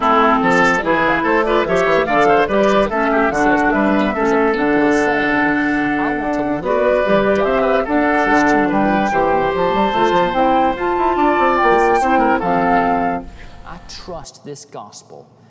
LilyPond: <<
  \new Staff \with { instrumentName = "flute" } { \time 4/4 \tempo 4 = 145 a'2 b'4 c''8 d''8 | e''4 f''4 d''4 e''4 | fis''4 e''2 fis''4~ | fis''1 |
d''2 e''4 fis''4~ | fis''4 g''2 a''4~ | a''4 g''4 a''2 | g''2 f''2 | }
  \new Staff \with { instrumentName = "oboe" } { \time 4/4 e'4 a'4 gis'4 a'8 b'8 | cis''4 d''8 c''8 b'4 a'8 g'8 | fis'4 b'4 a'2~ | a'1 |
b'2 c''8 b'8 a'4~ | a'4 b'4 c''2~ | c''2. d''4~ | d''4 c''8 ais'8 a'2 | }
  \new Staff \with { instrumentName = "clarinet" } { \time 4/4 c'2 e'4. f'8 | g'4 a'4 g'4 cis'4 | d'2 cis'4 d'4~ | d'1 |
fis'4 g'2 d'4~ | d'2 g'2 | f'4 e'4 f'2~ | f'4 e'4 c'2 | }
  \new Staff \with { instrumentName = "bassoon" } { \time 4/4 a4 f4 e4 a4 | f8 e8 d4 g4 a4 | d4 g4 a4 d4~ | d2. d'4 |
b4 g4 c'4 d'4 | d4 g4 e4 f8 g8 | a8 f8 c'4 f'8 e'8 d'8 c'8 | ais4 c'4 f2 | }
>>